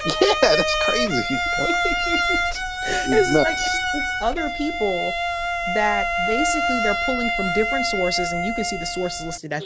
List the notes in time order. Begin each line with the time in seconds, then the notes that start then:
0.00 D#5
1.09 F5
2.54 F#5
4.35 F5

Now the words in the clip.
Yeah, that's crazy. it's It's like it's, it's other people that basically they're pulling from different sources, and you can see the sources listed at